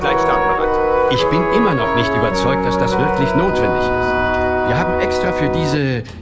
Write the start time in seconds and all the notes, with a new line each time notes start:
0.00 E3 F#4 A#4 C#5
0.56 D#3 B4
1.16 E3 G#4 C#5
1.76 C#3 E4 A#4
2.04 G#4
2.28 F#3 C#4 A#4
2.90 F#4 B4
3.19 E4
3.47 B2 D#4 F#4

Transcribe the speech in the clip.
gleich startbereit. Ich bin immer noch nicht überzeugt, dass das wirklich notwendig ist. Wir haben extra für diese